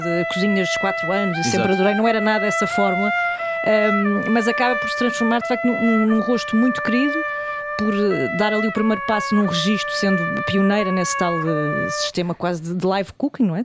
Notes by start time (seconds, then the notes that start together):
0.00 E5
1.33 G5
2.03 E5
2.70 F5
3.38 E5
4.04 D5
5.40 E5
6.08 D5
8.09 E5
8.75 C#5
9.44 D5
10.77 C#5
11.45 D5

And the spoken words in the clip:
de cozinhas de 4 anos e sempre adorei, não era nada essa fórmula, um, mas acaba por se transformar de facto num, num- num rosto muito querido, por eh, dar ali o primeiro passo num registro, sendo pioneira nesse tal eh, sistema quase de, live cooking, não é?